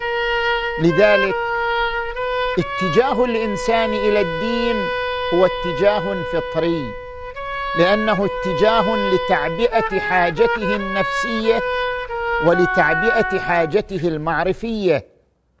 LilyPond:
\new Staff \with { instrumentName = "oboe" } { \time 4/4 \tempo 4 = 139 ais'2 c''4 ais'4~ | ais'4 b'4 cis''4 b'4~ | b'1~ | b'1~ |
b'4 cis''2 b'4~ | b'2~ b'8 a'8 gis'4 | ais'8 b'8 cis''4. b'4. | ais'4 fis'2. | }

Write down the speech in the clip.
لذلك اتجاه الإنسان إلى الدين هو اتجاه فطري. لأنه اتجاه لتعبئة حاجته النفسية ولتعبئة حاجته المعرفية.